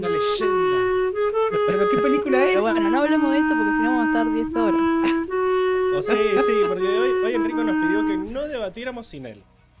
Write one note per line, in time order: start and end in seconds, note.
0.00 0.38 G#4
0.38 1.12 F#4
1.12 1.31 G#4
1.32 1.50 A4
1.50 2.24 G#4
2.24 2.61 F#4
2.65 3.01 E4
3.01 4.50 D#4
4.50 5.25 E4
5.27 6.02 F#4
6.02 6.76 G#4
6.76 7.31 F#4
7.31 7.49 E4
7.49 8.24 D#4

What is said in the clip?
Una leyenda. Pero qué película es? Pero bueno, no hablemos de esto porque si no vamos a estar 10 horas. O sí, sí, porque hoy, hoy Enrico nos pidió que no debatiéramos sin él.